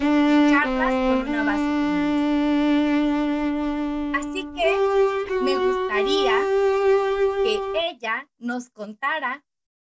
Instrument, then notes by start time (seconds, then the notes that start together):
violin
0.00 D4
0.63 C4
1.25 D4
4.62 G4
5.29 F#4
5.92 G4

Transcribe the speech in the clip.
y charlas con una base feminista. Así que me gustaría que ella nos contara